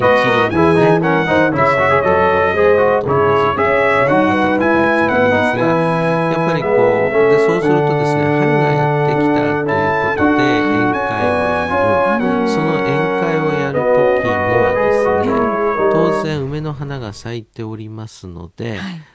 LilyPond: <<
  \new Staff \with { instrumentName = "trumpet" } { \time 4/4 \tempo 4 = 118 dis''4 gis''4 fis''4 e''4 | dis''2 cis''4 e''4 | fis''4 gis''4 fis''4 gis''4~ | gis''4 e''2 fis''4~ |
fis''2. a''4 | fis''4. gis''2~ gis''8 | fis''2. dis''4~ | dis''2 cis''2 | }
  \new Staff \with { instrumentName = "horn" } { \time 4/4 b'8 ais'8 gis'4 ais'8 c''8 cis''4~ | cis''4 c''4 gis'4 cis''4~ | cis''8 b'2.~ b'8~ | b'2 a'2~ |
a'1~ | a'2 d''4 cis''4 | ais'2. fis'4 | b'2 ais'8 gis'8 ais'4 | }
  \new Staff \with { instrumentName = "trombone" } { \time 4/4 fis'4 e'8 dis'8 cis'8 dis'8 e'8 fis'16 gis'16 | a'4 gis'8 fis'8 e'4 gis'4 | fis'4 e'4. dis'8 e'4~ | e'4 b4 cis'4 d'4~ |
d'2. e'4 | fis'2. f'4 | cis'2. b4 | fis'4 gis'8 fis'8 e'4 dis'4 | }
  \new Staff \with { instrumentName = "tuba" } { \time 4/4 b4 e4. dis8 cis4 | fis4 gis4 cis4 cis'4 | dis'4 e'4 b4 e4~ | e4 gis4 a4 d4~ |
d2 d'4 cis'4 | d'4. cis'8 b4 cis'4 | fis2. b8 cis'8 | b8 ais8 gis2 g4 | }
>>